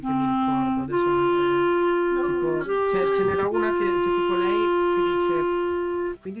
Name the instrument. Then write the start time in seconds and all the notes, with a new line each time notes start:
clarinet
0.00 C4
0.88 F4
2.65 G4
3.51 F4